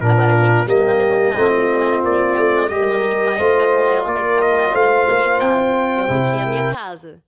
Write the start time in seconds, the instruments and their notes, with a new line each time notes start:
0.00 tuba A#2, trombone D4, horn F4, trumpet A#4
0.66 tuba G3, trombone A#3, horn G4, trumpet D#5
1.35 tuba A3, trombone C4, horn F4
2.03 tuba A#3, trumpet D5
2.37 tuba A3
2.68 tuba G3, trombone G4, horn A#4, trumpet D#5
3.36 tuba A3, trombone F4, horn C5
4.05 tuba A#3, horn A#4, trumpet D5
4.41 trumpet D#5
4.73 tuba A3, horn C5, trumpet F5
5.08 tuba A#3
5.40 tuba C4, trumpet G5
6.07 tuba C3, trombone E4
6.44 horn A#4